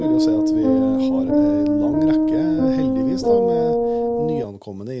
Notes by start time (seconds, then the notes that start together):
0.00 D#4
0.62 C4
1.28 D4
1.92 D#4
2.58 C4
3.22 A#3